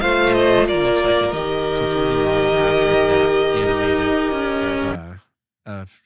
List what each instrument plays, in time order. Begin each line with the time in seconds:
0.00 cello A3, viola F4, violin C5 F5
0.33 violin D#5
0.67 cello A#3, violin A#4 D5
1.32 cello D#3, viola G4, violin D#5
3.66 cello D#4
4.32 cello C#4